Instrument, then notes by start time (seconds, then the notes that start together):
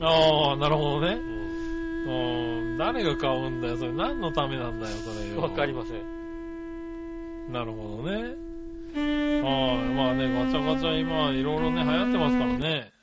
viola
0.02 E4
8.94 D4
9.46 C4
11.58 B3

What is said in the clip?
あ。ああ、なるほどね。うん。うん。誰が買うんだよ、それ。何のためなんだよ、それよ。わかりません。なるほどね。はい。まあね、ガチャガチャ今、いろいろね、流行ってますからね。